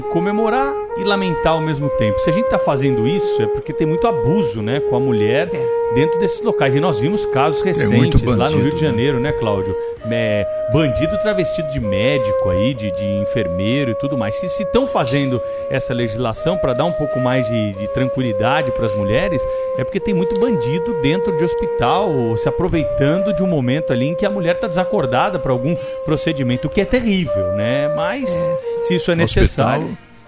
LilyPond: \new Staff \with { instrumentName = "horn" } { \time 4/4 \tempo 4 = 66 gis'4 ais'4 c''4 gis'4 | ais'4 gis'4 ais'4 gis'4~ | gis'4 ais'2 dis''4~ | dis''4 c''4 cis''2~ |
cis''2 dis''4. cis''8 | c''2 ais'2~ | ais'4 d''4 c''2~ | c''2 d''4 c''8 ais'8 | }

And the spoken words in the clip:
que comemorar e lamentar ao mesmo tempo. Se a gente tá fazendo isso, é porque tem muito abuso, né, com a mulher é. Dentro desses locais. E nós vimos casos recentes bandido, lá no Rio de né? Janeiro, né, né Cláudio? é, bandido travestido de médico aí, de, de enfermeiro e tudo mais. Se estão fazendo essa legislação para dar um pouco mais de, de tranquilidade para as mulheres, é porque tem muito bandido dentro de hospital, se aproveitando de um momento ali em que a mulher está desacordada para algum procedimento, o que é terrível, né? Mas é. se isso é necessário. Hospital